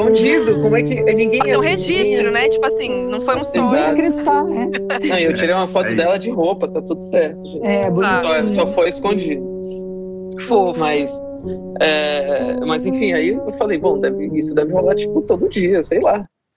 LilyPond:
\new Staff \with { instrumentName = "tuba" } { \time 4/4 \tempo 4 = 126 a4 d4 a4 gis8 fis8 | gis4 a4 b4 cis'4 | d'4 g2 fis4~ | fis1 |
ais4 b4 cis'4 fis4~ | fis2 b4 cis'4 | fis2 b4 c'4 | cis'4 g4 dis4 gis4 | }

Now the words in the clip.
escondido, como é que ninguém... Tem um ninguém- registro, né? Tipo assim, não foi um Exato. Ninguém sonho. acreditar, é. Não, eu tirei uma foto É dela de roupa, tá tudo certo, gente. É, Só, bonitinho. só foi escondido. Fofo. Mas, é, mas enfim, aí eu falei, bom, deve, isso deve rolar tipo todo dia, sei lá.